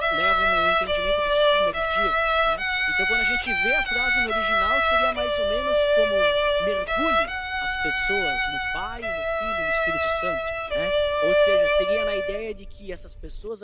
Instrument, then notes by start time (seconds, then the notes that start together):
violin
0.00 E5
0.86 D5
1.73 E5
2.57 F#5
3.46 G5
3.85 F#5
4.29 E5
5.15 D5
6.86 E5
7.27 F#5
9.02 E5
10.70 D5